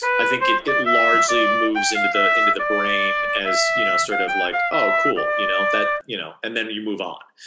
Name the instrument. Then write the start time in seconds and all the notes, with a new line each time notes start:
trumpet
0.02 B4
0.40 C5
0.66 D5
0.85 E5
1.28 D5
1.74 G5
1.94 F5
2.13 E5
2.58 D5
3.44 E5
4.10 F5
4.27 G5
4.52 F5
4.72 E5
5.15 D5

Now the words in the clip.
I think it, it largely moves into the into the brain as, you know, sort of like, oh, cool, you know, that, you know, and then you move on.